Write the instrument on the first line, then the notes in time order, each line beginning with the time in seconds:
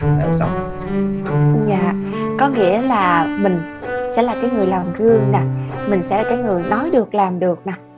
double bass
0.01 D3
0.22 E3
0.45 F#3
0.85 G3
1.29 D3
1.70 G3
2.11 A3
2.56 B3
2.77 C4
2.97 D4
3.85 B3
4.27 C4
5.08 C3
5.74 C4
6.18 B3
6.58 C4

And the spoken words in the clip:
để sống. Dạ có nghĩa là mình sẽ là cái người làm gương nè mình sẽ là cái người nói được làm được nè